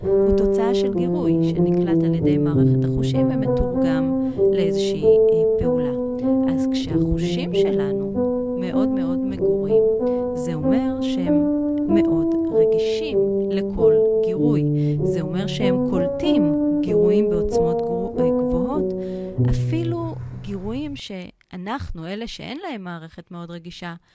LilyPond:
\new Staff \with { instrumentName = "tuba" } { \time 4/4 \tempo 4 = 96 g4. f8 e8 f8 e8 d8 | c4 c'8 b8 c'4 g4 | a4 b4 c'4 e8 f8 | g4 b4 c'4 g8 a8 |
b4 c'4 d'4 e'4 | a4 g4 a4 d4 | fis4 b8 cis'8 d'4 gis4 | ais4 b4 fis4 b,4 | }